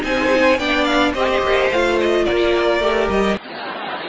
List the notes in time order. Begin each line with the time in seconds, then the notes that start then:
0.00 C4 D#4 C5 G#5
0.58 B3 D4 D5 G5
0.84 F5
1.13 C4 G4 C5 D#5
1.42 A#3
1.70 A3 F4 F5
2.00 D#5
2.25 A#3 A#4 D5
2.80 A3 G4
3.09 G3 D#5